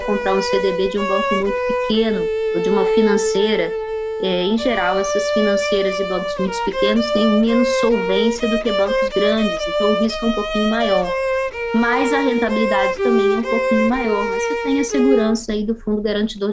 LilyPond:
\new Staff \with { instrumentName = "violin" } { \time 4/4 \tempo 4 = 125 b'2 cis''4 b'4 | a'1~ | a'4. d''2~ d''8~ | d''4~ d''16 c''16 ais'8 c''8 d''4 c''8~ |
c''8 ais'4 dis''8 d''8 c''8 d''8 dis''8 | d''4 dis''4. d''8 c''4 | ais'2 c''4 g'4 | c''4 ais'2 gis'4 | }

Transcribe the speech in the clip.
comprar um CDB de um banco muito pequeno ou de uma financeira. É, em geral, essas financeiras e bancos muito pequenos têm menos solvência do que bancos grandes, então o risco é um pouquinho maior. Mas a rentabilidade também é um pouquinho maior, mas você tem a segurança aí do fundo garantidor